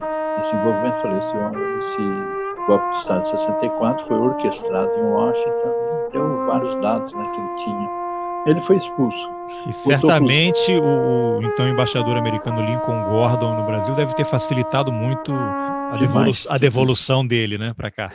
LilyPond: \new Staff \with { instrumentName = "trombone" } { \time 4/4 \tempo 4 = 118 dis'2. g'4~ | g'4 f'4 dis'2 | d'4 ais2. | c'2 f'2~ |
f'1~ | f'8 ais2 gis'4 d'8~ | d'8 dis'2.~ dis'8~ | dis'2 cis'2 | }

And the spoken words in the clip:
esse envolvimento, falei, esse, esse golpe de Estado de 64 foi orquestrado em Washington e deu vários dados né, que ele tinha. Ele foi expulso. E certamente o, o, então embaixador americano Lincoln Gordon no Brasil deve ter facilitado muito a, devolu a devolução dele né, para cá.